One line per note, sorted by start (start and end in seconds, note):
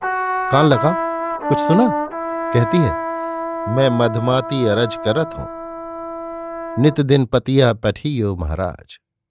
0.02 0.70 F#4
0.70 1.40 E4
1.41 2.10 D4
2.10 6.99 E4